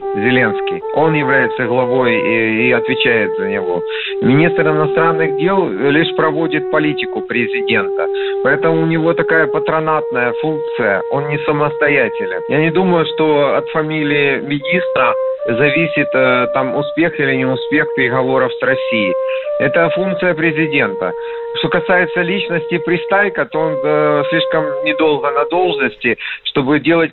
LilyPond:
\new Staff \with { instrumentName = "horn" } { \time 4/4 \tempo 4 = 74 g'4 a'4 b'4 a'4~ | a'4 g'2 fis'4~ | fis'4 g'2 gis'4 | ais'1~ |
ais'2 c''4 d''4~ | d''4 ais'2 c''4 | d''4 ais'2.~ | ais'4 c''2 ais'8 gis'8 | }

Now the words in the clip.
Зеленский. Он является главой и, и отвечает за него. Министр иностранных дел лишь проводит политику президента. Поэтому у него такая патронатная функция. Он не самостоятелен. Я не думаю, что от фамилии министра зависит э, там успех или не успех переговоров с Россией. Это функция президента. Что касается личности Пристайка, то он э, слишком недолго на должности, чтобы делать